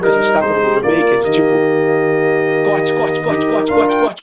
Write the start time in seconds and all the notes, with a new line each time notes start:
0.00 G3 D#4 A#4
0.40 G#3 G#4 C5
0.63 G4
0.82 A#3 F4 D5
1.22 D#3 G4 D#5
3.26 D#4 G4 A#4
3.68 D4 F4 F5
3.89 G5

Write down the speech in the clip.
que a gente está como videomaker, de tipo, corte, corte, corte, corte, corte, corte,